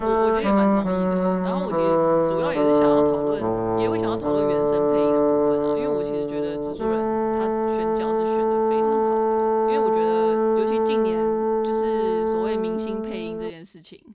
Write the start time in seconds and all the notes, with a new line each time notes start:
0.00 A3
0.42 G3
0.83 F#3
1.69 E3
2.53 D3
3.38 A2
4.20 D3
6.78 A3